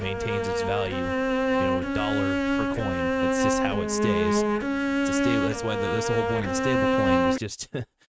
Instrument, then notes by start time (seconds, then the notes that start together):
cello
0.00 A#3
0.91 C4
1.83 C#4
2.78 C4
3.70 G#3
4.61 C#4
5.51 A#3
6.44 C4